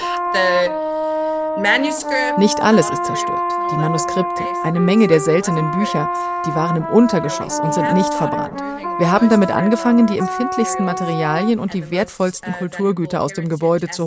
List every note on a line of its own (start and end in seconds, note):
0.00 0.64 F4
0.64 2.01 D#4
2.02 2.70 D4
2.70 4.74 F4
4.74 5.42 G4
5.46 6.79 F4
6.79 7.47 E4
7.48 8.51 D4
8.51 8.82 C#4
8.82 9.16 F4
9.16 10.18 E4
10.18 11.54 F#4